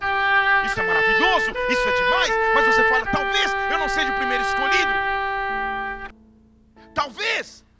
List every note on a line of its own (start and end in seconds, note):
0.01 0.76 G4
0.76 1.52 A4
1.54 2.27 B4
2.27 3.03 A4
3.04 6.08 G4